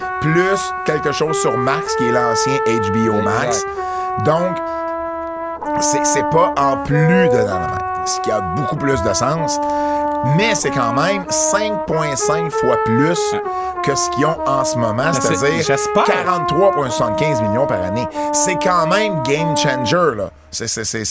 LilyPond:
\new Staff \with { instrumentName = "trombone" } { \time 4/4 \tempo 4 = 96 fis'2 g'4 a'4~ | a'4. g'8 fis'4 e'4~ | e'4 d'4. cis'8 b4 | fis'2 e'4 d'4~ |
d'4 cis'4 dis'4 e'8 gis'8 | a'4 gis'8 fis'8 f'4 dis'4 | cis'4 gis'4 f'4 dis'4~ | dis'4 d'4 dis'4 d'4 | }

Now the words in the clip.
plus quelque chose sur Max, qui est l'ancien HBO Max. Exact. Donc, c'est pas en plus de Dynamite, ce qui a beaucoup plus de sens. Mais c'est quand même 5,5 fois plus Ouais. que ce qu'ils ont en ce moment, Ben, c'est- c'est-à-dire j'espère. 43,75 millions par année. C'est quand même game changer, là. Mais-